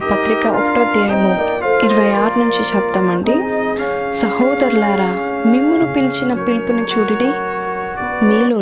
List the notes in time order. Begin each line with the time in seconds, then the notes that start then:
0.00 D#4 G4 A#4 D#5
0.52 D4 F4 F5
1.07 C4 D#4 D#5 G5
1.37 A#3 D5
1.60 A3 F4 C5 F5
1.89 D#5
2.12 A#3 A#4 D5
3.23 C4 D#4 G#4 D#5
3.77 C#4 F5
5.80 C#3
6.33 F#3 A#4 C#5
6.89 F#4
7.96 B3 B4 D5
8.26 C#4